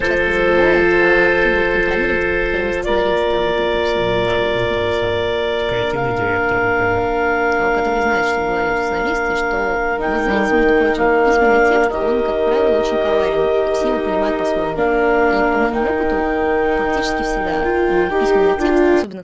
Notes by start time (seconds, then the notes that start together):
0.00 F3 F4 A4 C5
2.84 A#3 A#4 D5
5.73 D4
5.94 F5
9.98 D#4 G5
10.27 G3
10.48 D#3
10.95 A#3 F5
11.39 D4
11.89 D#3 G4 D#5
13.79 D#4
14.75 A#3 D4 F5
15.71 D#3 D#4 G5
17.63 F4
18.09 D#4 G4
18.57 D4 F4